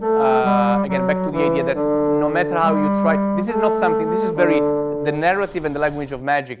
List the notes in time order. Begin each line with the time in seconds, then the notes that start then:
0.00 A3
0.43 G3
0.88 F#3
1.32 E3
1.73 D3
2.62 G3
3.46 A3
4.34 D3